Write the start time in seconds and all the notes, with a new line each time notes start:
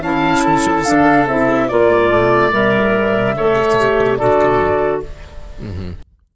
0.00 C#4 E4 F5 A5
0.44 A4
0.84 D4 F5
1.26 C4 E4 E5
1.68 A#3 F4 D5
2.09 A3
2.51 G3 A#4 E5
3.35 A3 A4 C#5
3.79 G4
4.16 D3 F#4 A4 D5